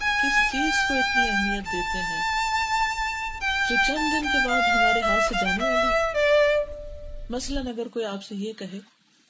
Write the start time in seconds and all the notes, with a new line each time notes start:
0.00 G#5
0.51 G5
1.65 A5
3.40 G5
3.95 A5
4.23 G5
4.48 F5
5.02 E5
5.32 F5
5.44 G5
5.59 E5
6.14 D5